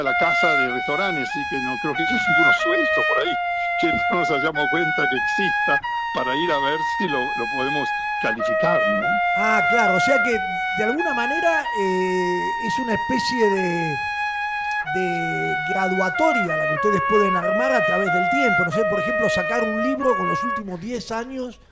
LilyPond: \new Staff \with { instrumentName = "trumpet" } { \time 4/4 \tempo 4 = 93 f''4 fis''4 gis''4 fis''8 f''8 | dis''4 f''2 fis''4 | gis''4 ais''2 gis''4~ | gis''4 dis''4 f''2 |
fis''4 gis''4 ais''2~ | ais''4 gis''2 fis''4~ | fis''4 f''8 dis''8 cis''4 dis''4 | f''4 dis''2 cis''4 | }